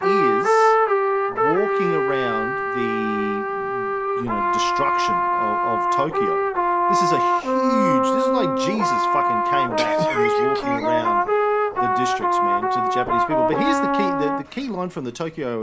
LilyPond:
\new Staff \with { instrumentName = "trombone" } { \time 4/4 \tempo 4 = 133 g'4 a'4 g'4 a'8 g'8~ | g'1~ | g'4. f'2~ f'8~ | f'4. g'4 f'4.~ |
f'8 c'2. f'8~ | f'4. dis'4 gis'4 cis'8 | dis'8 f'8 gis'4 fis'4 f'4 | fis'4 f'8 dis'8 cis'2 | }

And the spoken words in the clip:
is walking around the you know destruction of, of Tokyo. This is a huge. This is like Jesus fucking came back and was walking around the districts, man, to the Japanese people. But here's the key: the, the key line from the Tokyo